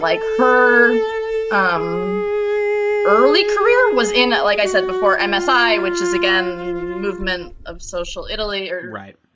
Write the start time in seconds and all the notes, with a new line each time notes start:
0.00 A4
1.73 G#4
4.63 F#4
5.18 F4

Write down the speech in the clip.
Like her um, early career was in, like I said before, MSI, which is again movement of social Italy or right